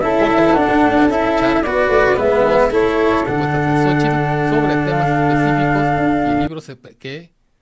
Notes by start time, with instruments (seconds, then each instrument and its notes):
0.00 tuba C#4, cello E4, flute A4 E5
0.52 tuba D4, cello D4, flute F#5
1.08 tuba C#4, cello E4, flute E5
1.62 tuba B3, cello F#4, flute B4 D5
1.88 tuba A3
2.16 tuba G#3, cello B3, flute E5
2.70 tuba A3, cello E4, flute A4 C#5
3.25 tuba D3, cello D4, flute F#5
4.88 flute F5
5.97 tuba D4